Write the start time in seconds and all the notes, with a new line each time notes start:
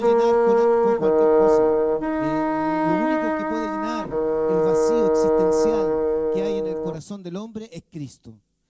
0.00 A#3
0.99 D#3
1.99 D#4
4.10 D#3